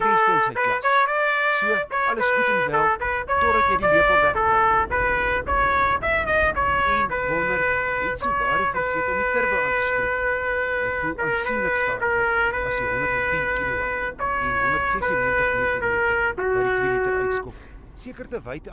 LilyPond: \new Staff \with { instrumentName = "trumpet" } { \time 4/4 \tempo 4 = 110 a'4 b'8 cis''8 d''4. cis''8 | b'4 a'8 b'8 cis''4 d''4 | a'4 b'4 cis''4 e''8 dis''8 | cis''4 b'2 cis''4 |
b'1~ | b'8 ais'8 b'4 ais'4 b'4~ | b'2 cis''4. b'8~ | b'4 ais'4 fis'2 | }